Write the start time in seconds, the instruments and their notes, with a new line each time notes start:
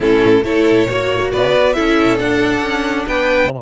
0.00 cello A2, viola C#4, violin E4 A4
0.43 cello A3, viola E4, violin A4 C#5
0.87 cello A#3, viola F#4, violin C#5
1.31 cello B3, violin B4 D5
1.73 cello C#4, viola E4, violin A4 E5
2.19 viola D4, cello D4, violin F#5
2.61 cello C#4
3.06 cello B3, violin B4 G5